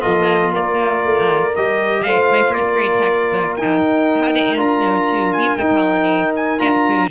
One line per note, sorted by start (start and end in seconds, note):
0.00 0.55 F3
0.00 1.51 F4
0.00 0.51 A4
0.00 0.52 D#5
0.51 1.04 A#3
0.51 2.03 A#4
0.51 1.55 D5
1.04 1.55 A3
1.55 2.05 G3
1.55 2.07 G4
1.55 2.03 D#5
2.03 2.56 A3
2.03 3.59 F4
2.03 2.57 C5
2.03 2.53 F5
2.53 3.57 A#3
2.53 7.08 A#4
2.53 3.54 D5
3.56 4.56 D#4
3.56 4.57 D#4
3.56 4.57 G5
4.56 5.57 D4
4.56 5.57 F4
4.56 5.32 A#5
5.32 5.56 G#5
5.56 6.58 D#4
5.56 6.60 D#4
5.56 6.32 G5
6.35 6.59 G#5
6.58 7.08 D4
6.58 7.08 F4
6.58 7.08 A#5